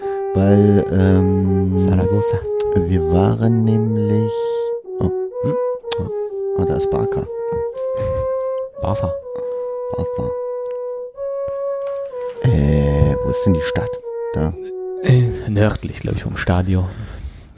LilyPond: \new Staff \with { instrumentName = "horn" } { \time 4/4 \tempo 4 = 124 g'2 gis'4 g'8 gis'8 | ais'4 gis'4 g'4 fis'8 gis'8 | ais'2 fis'4 b'4 | ais'8 gis'8 g'2 ais'4 |
c''2 cis''4 b'4~ | b'2. cis''4~ | cis''4 b'8 ais'8 b'2~ | b'4 ais'4 fis'2 | }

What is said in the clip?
Weil, ähm, Saragossa. wir waren nämlich, oh, Hm? Oh. ah, da ist Barca. Barca. Barca. Äh, wo ist denn die Stadt? Da. Äh, nördlich, glaube ich, vom Stadio.